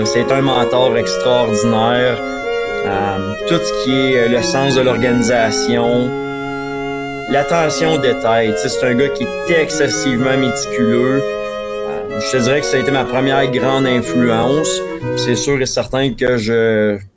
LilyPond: <<
  \new Staff \with { instrumentName = "violin" } { \time 4/4 \tempo 4 = 124 cis''2 dis''2 | f''2 dis''2 | f''8 fis''8 gis''4 fis''2 | f''1~ |
f''2. gis''4 | fis''4 f''4 dis''2~ | dis''4 e''4 fis''4 dis''4 | e''4 dis''8 cis''4. b'4 | }
  \new Staff \with { instrumentName = "horn" } { \time 4/4 gis'4 ais'8 cis''4. c''4 | cis''2. c''4 | cis''4. gis'8 ais'4 gis'4~ | gis'2. cis''4~ |
cis''4. dis''8 cis''2~ | cis''8 c''8 cis''4 c''2~ | c''4 cis''2 b'4~ | b'8 ais'8 b'4. ais'8 fis'4 | }
  \new Staff \with { instrumentName = "clarinet" } { \time 4/4 f'2 ais'4 gis'4~ | gis'4 ais'2 gis'4~ | gis'8 fis'8 e'8 dis'8 cis'4 c'4 | cis'2. gis'4~ |
gis'4 ais'8 c''8 ais'4 gis'4 | ais'8 gis'2.~ gis'8~ | gis'2 fis'2 | e'8 fis'8 gis'4 fis'8. e'16 dis'4 | }
  \new Staff \with { instrumentName = "tuba" } { \time 4/4 cis'8 c'8 ais8 gis8 fis4 gis4 | cis'8 c'8 ais8 gis8 fis4 gis4 | cis4 f4 fis4 gis4 | cis2. cis'4 |
c'4 ais8 a8 ais8 gis8 fis8 f8 | dis4 cis4 gis2~ | gis4 cis'8 b8 ais4 b8 ais8 | gis8 fis8 e4 fis4 b,4 | }
>>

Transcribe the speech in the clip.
C'est un mentor extraordinaire. Euh, tout ce qui est le sens de l'organisation, l'attention aux détails. C'est un gars qui est excessivement méticuleux. Euh, je te dirais que ça a été ma première grande influence. C'est sûr et certain que je,